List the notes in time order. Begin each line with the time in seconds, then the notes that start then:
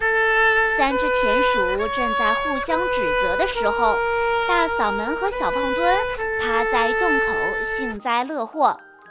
0.00 A4
0.90 B4
1.78 C#5
2.68 B4
3.55 A#4
5.31 B4
6.17 A4